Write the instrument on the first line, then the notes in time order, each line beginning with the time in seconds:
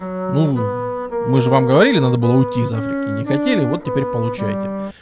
bassoon
0.00 F#3
0.54 B3
1.09 A#3
2.20 B3
2.71 C#4
3.24 D4
3.84 B3
4.37 G3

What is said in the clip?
ну, мы же вам говорили, надо было уйти из Африки, не хотели, вот теперь получайте.